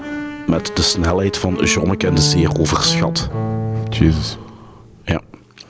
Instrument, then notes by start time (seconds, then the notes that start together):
double bass
0.00 D4
0.54 G#3
1.54 A3
2.03 D3
2.82 E3
3.31 A2